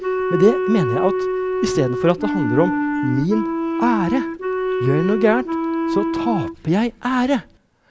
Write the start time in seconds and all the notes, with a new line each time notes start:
0.00 F#4
2.17 D4
3.27 E4
4.39 F#4
5.44 E4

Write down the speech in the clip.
Med det mener jeg at istedenfor at det handler om min ære Gjør jeg noe gærent, så taper jeg ære.